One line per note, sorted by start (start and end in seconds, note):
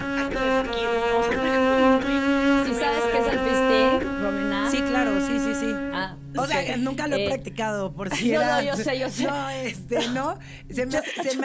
0.00 0.31 C#4
0.33 0.65 C4
0.65 1.32 A#3
1.35 2.01 C4
2.02 2.66 C#4
2.66 3.32 A#3
3.34 4.01 C4
4.03 6.00 C#4
6.00 10.98 C#3